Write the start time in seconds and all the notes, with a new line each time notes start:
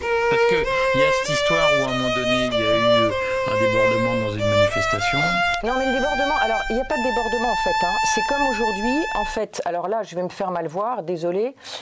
0.01 A#4
0.64 C5
1.24 D5
1.87 D#5
2.51 D5
3.09 C5
4.38 D5
4.70 E5
4.98 F5
5.65 G5
6.89 A5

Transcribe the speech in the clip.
parce qu'il y a cette histoire où à un moment donné, il y a eu euh, un débordement dans une manifestation. Non, mais le débordement, alors il n'y a pas de débordement en fait. Hein. C'est comme aujourd'hui, en fait, alors là, je vais me faire mal voir, désolé.